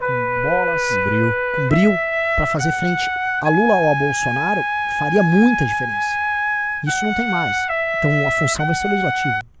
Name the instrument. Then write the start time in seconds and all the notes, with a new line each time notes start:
trumpet
0.00 B4
1.70 E5
2.59 F#5
3.44 G#5
6.86 F#5
7.69 E5
8.58 F#5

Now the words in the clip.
Com bolas, Bril. com bril, para fazer frente a Lula ou a Bolsonaro, faria muita diferença. Isso não tem mais. Então a função vai ser o legislativo.